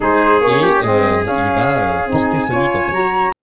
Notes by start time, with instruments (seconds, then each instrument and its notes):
0.00 tuba G#3, saxophone D#4, trumpet G#4, flute C5
0.39 tuba A#3, saxophone C#4, flute C#5
0.62 trumpet G4
0.81 tuba G#3, saxophone C4, trumpet G#4, flute D#5
1.24 saxophone C#4, tuba C#4, flute F5
2.07 tuba C4, saxophone D#4, flute G#5
2.50 tuba C#4, saxophone F4, trumpet C#5
2.90 tuba F#3, saxophone F#4, flute A#5